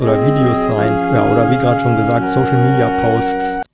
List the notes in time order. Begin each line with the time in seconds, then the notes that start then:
0.00 G#3 C4 G#4 D#5
0.38 F#3
0.74 F3 C#4 F5
1.12 D#3
1.46 C#3
2.17 F#3 A#4 F#5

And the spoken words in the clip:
oder Videos sein, ja, oder wie gerade schon gesagt, Social Media Posts.